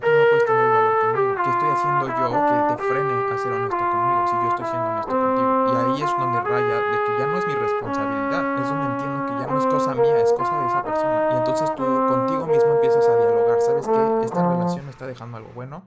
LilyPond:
\new Staff \with { instrumentName = "trombone" } { \time 4/4 \tempo 4 = 130 ais'4 a'4. g'8 f'4~ | f'8 e'8 d'4 g'2 | f'2 e'4 c'4~ | c'4 f'4 gis'2~ |
gis'4 cis'2.~ | cis'8 c'4 ais4 f'4 dis'8~ | dis'4. c'4. ais4~ | ais2 a4 f4 | }